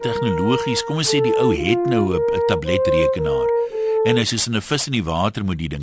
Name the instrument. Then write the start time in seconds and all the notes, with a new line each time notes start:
horn
0.00 A#4
1.05 A4
1.56 F4
2.09 A#4
2.64 C5
3.16 A#4
3.70 A4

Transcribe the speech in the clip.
tegnologies, kom ons sê die ou het nou 'n tabletrekenaar. En jy in 'n vis in die water moet die ding.